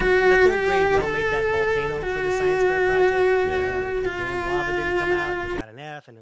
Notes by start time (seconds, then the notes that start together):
0.00 F#4
0.49 G4
1.01 A4
2.02 F#4
4.05 F4